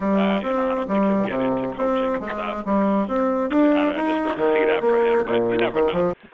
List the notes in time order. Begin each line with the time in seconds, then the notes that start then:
0.00 G3
0.42 C4
0.88 G3
1.29 C3
1.77 C4
2.20 G#3
2.65 G3
3.07 C4
3.49 D4
3.95 D#4
4.37 D#3
4.80 A#3
5.26 A#2
5.73 D#3
5.92 F3